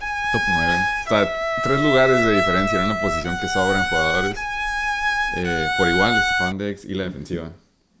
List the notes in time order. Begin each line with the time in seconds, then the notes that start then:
0.00 G#5
1.06 E5
3.24 F#5
4.35 G#5
5.44 F#5